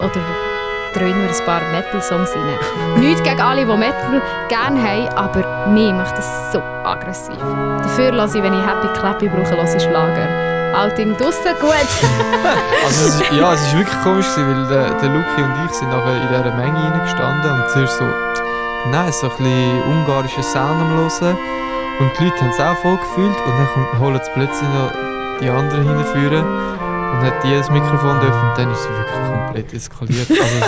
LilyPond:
<<
  \new Staff \with { instrumentName = "oboe" } { \time 4/4 \tempo 4 = 65 e''2 dis''4 cis''4~ | cis''4 b'2. | cis''4 dis''4 e''2~ | e''4 c''4 d''4 e''4 |
f''4 g''4 f''2 | ais''1 | a''4 ais''4 g''2 | f''8 dis''8 d''8 c''8 d''4 c''4 | }
  \new Staff \with { instrumentName = "oboe" } { \time 4/4 b'4 cis''4. b'4. | ais'4 fis'2. | e'4 fis'4 gis'2 | b'4 a'4 g'2 |
a'4 ais'4 a'4 d''4~ | d''4 c''4 ais'4 c''4~ | c''4 d''4 ais'4 dis''8 d''8 | c''8 ais'8 a'4 ais'4. a'16 g'16 | }
  \new Staff \with { instrumentName = "trombone" } { \time 4/4 gis'4 fis'4. gis'16 a'16 gis'4 | fis'8 e'8 dis'2. | gis4 a4 b2 | e'4. f'8 e'8 d'8 c'4~ |
c'8 f'4 e'8 f'2~ | f'4 e'4 f'4 c'4 | f'2 dis'8 f'8 g'4 | c'4 f'2 g'8 dis'8 | }
  \new Staff \with { instrumentName = "double bass" } { \time 4/4 gis4 ais4 b4 e4 | fis4 b,2. | cis4 fis4 e2 | gis4 a4 b4 c'4 |
a8 d'8 ais8 c'8 f4 ais4~ | ais4 c'4 d'4 e'4 | f'4 ais4 dis'8 d'8 c'8 ais8 | a8 g8 f8 dis8 d8 ais,8 dis8 c8 | }
>>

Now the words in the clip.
oder dröhnen wir ein paar Metal-Songs rein. Nichts gegen alle, die Metal gerne haben, aber mir macht das so aggressiv. Dafür lasse ich, wenn ich Happy Clappy brauche, lasse ich Schlager. Outing draussen, gut. Also, es ist, ja, es ist wirklich komisch, weil der, der Luki und ich sind nachher in dieser Menge reingestanden und zuerst so, nein, so ein bisschen ungarischen Sound am Hören. Und die Leute haben es auch voll gefühlt und dann holen sie plötzlich noch die anderen hinführen und hat die das Mikrofon dürfen und dann ist es wirklich komplett eskaliert. Also